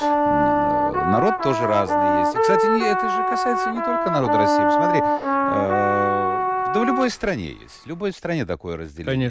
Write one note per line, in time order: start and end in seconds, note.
0.00 0.93 D4
0.93 1.39 F#4
1.39 1.87 E4
1.88 2.34 D4
2.34 2.80 A4
2.80 3.75 F#4
3.75 4.23 E4
4.26 5.21 D4
5.21 5.69 C#4
5.69 7.11 F#4